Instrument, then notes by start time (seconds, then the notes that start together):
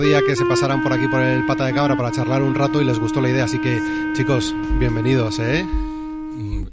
clarinet
0.01 G4
0.34 F4
0.68 D#4
1.67 D4
2.05 D#4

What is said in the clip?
día que se pasaran por aquí por el pata de cabra para charlar un rato y les gustó la idea, así que chicos, bienvenidos, ¿eh? Mm,